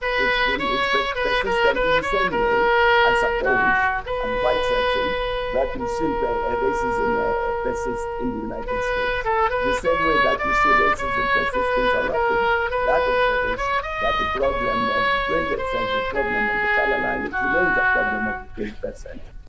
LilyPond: \new Staff \with { instrumentName = "oboe" } { \time 4/4 \tempo 4 = 104 b'4 cis''4 b'8 ais'8 b'8 cis''8 | ais'2 fis'4 b'4~ | b'2 ais'2~ | ais'2. b'4 |
a'8 b'8 cis''4 d''4 cis''4 | b'4 ais'4 b'4. cis''8 | dis''4 cis''2 c''4 | gis'2 fis'2 | }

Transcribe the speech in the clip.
It's been it's persistent in the same way, I suppose. I'm quite certain that you've seen racism uh, persist in the United States. The same way that you see racism persist in South Africa. That observation that the problem of the 20th century problem of the color line, it remains a problem of the 21st century.